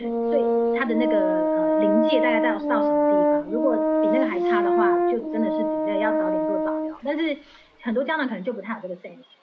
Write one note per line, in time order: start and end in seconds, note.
0.00 0.84 A#3
0.84 2.58 D#4
2.58 3.45 D4
3.45 4.30 D#4
4.30 5.17 F4
5.21 6.95 D#4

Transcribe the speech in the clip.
最他的那个呃临界大概到到什么地方，如果比那个还差的话，就真的是 delay 要早点做早疗，但是 很多家长可能就不太有这个 sense。